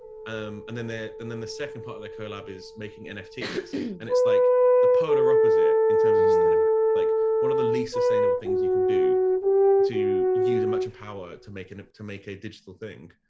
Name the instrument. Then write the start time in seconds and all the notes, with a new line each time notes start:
horn
0.00 A4
4.08 B4
5.07 A4
7.92 B4
8.44 F#4
9.42 G4
9.91 F#4